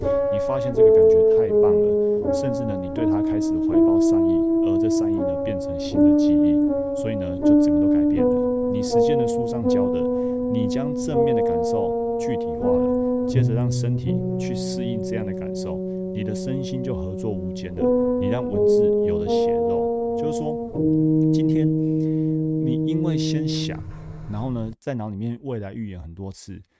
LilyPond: \new Staff \with { instrumentName = "tuba" } { \time 4/4 \tempo 4 = 81 cis'4 a4 gis4 cis'4 | dis'4 e'2 cis'4 | d'4 cis'4 d'4 b4 | ais4 b2 ais4~ |
ais4 b4 b,4 fis4~ | fis1 | b4 gis4 ais2 | dis1 | }